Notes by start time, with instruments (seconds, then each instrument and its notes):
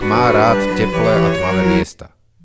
0.00 cello B3, viola D4, violin F#4 B4
0.24 cello A3
0.45 cello G3, violin B4
0.70 cello F#3
0.92 cello E3, viola G4, violin C#5
1.38 cello F#3, viola F#4, violin A#4
1.65 viola E4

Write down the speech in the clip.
má rád teplé a tmavé miesta.